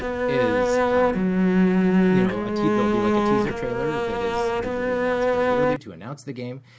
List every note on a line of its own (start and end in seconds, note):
0.00 1.14 B3
1.14 2.29 F#3
2.30 3.45 G#3
3.49 4.63 A#3
4.63 5.76 B3